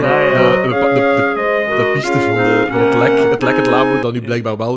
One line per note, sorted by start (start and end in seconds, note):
0.00 0.35 G#3
0.00 0.69 F#4
0.00 0.67 C5
0.00 0.69 D#5
0.35 0.69 F#3
0.68 1.35 C#4
0.68 1.67 G#4
0.68 1.35 C#5
0.68 1.36 F5
1.35 2.02 G#3
1.35 1.67 C5
1.35 2.03 D#5
1.67 2.01 F#4
1.67 2.01 A#4
2.01 2.34 C#4
2.01 2.35 F4
2.01 2.71 G#4
2.01 2.70 F5
2.34 2.68 C4
2.34 2.66 D#4
2.66 3.38 A#3
2.66 3.33 C#4
2.66 3.38 A#4
2.66 3.37 F#5
3.38 4.03 C4
3.38 4.03 D#4
3.38 4.03 G#4
3.38 4.03 G#5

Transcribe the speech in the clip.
Ja, ja. De, de, de, de piste van, de, van het, lek, het lek, het labo, dat nu blijkbaar wel